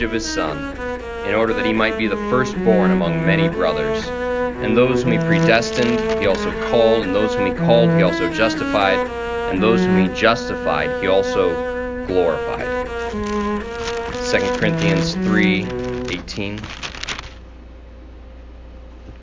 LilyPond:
\new Staff \with { instrumentName = "cello" } { \time 4/4 \tempo 4 = 119 e'8 dis'8 cis'8 b8 ais4 b8 a8 | gis4 fis4 e4 a4 | b4 b,4 e4 a4~ | a8 gis8 a4 b4 e4 |
e'8 dis'8 cis'8 b8 ais4 fis4 | b1 | ais4 b8 ais8 gis4 ais4 | b4 e4 fis4 b,4 | }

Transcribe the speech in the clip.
of his Son, in order that he might be the firstborn among many brothers. And those whom he predestined, he also called. And those whom he called, he also justified. And those whom he justified, he also glorified. 2 Corinthians 3 18.